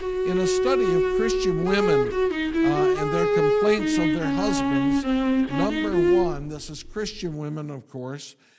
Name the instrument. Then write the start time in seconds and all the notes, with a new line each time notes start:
viola
0.00 F#4
1.66 G#4
2.11 F#4
2.30 D#4
2.54 E4
2.75 F#4
2.96 G#4
3.78 D#4
4.22 C#4
5.03 C4
5.49 C#4
5.69 D#4
5.92 F4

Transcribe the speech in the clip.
In a study of Christian women uh, and their complaints of their husbands, number one, this is Christian women, of course,